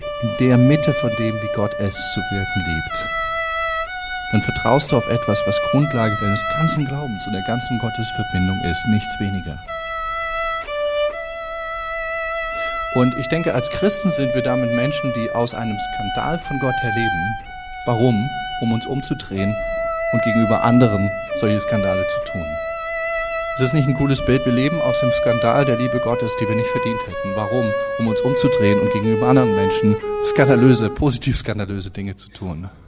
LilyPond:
\new Staff \with { instrumentName = "violin" } { \time 4/4 \tempo 4 = 62 d''2 fis''4 e''4 | fis''4 d''4 e''4 fis''4~ | fis''2 e''4 d''8 e''8~ | e''2 d''2 |
fis''4 g''4 fis''2 | e''2 d''4 e''4~ | e''4 d''2 b'4 | cis''4 b'4 a'4 gis'4 | }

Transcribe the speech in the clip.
in der Mitte von dem, wie Gott es zu wirken liebt. Dann vertraust du auf etwas, was Grundlage deines ganzen Glaubens und der ganzen Gottesverbindung ist, nichts weniger. Und ich denke, als Christen sind wir damit Menschen, die aus einem Skandal von Gott her leben. Warum? Um uns umzudrehen und gegenüber anderen solche Skandale zu tun. Ist das nicht ein cooles Bild? Wir leben aus dem Skandal der Liebe Gottes, die wir nicht verdient hätten. Warum? Um uns umzudrehen und gegenüber anderen Menschen skandalöse, positiv skandalöse Dinge zu tun.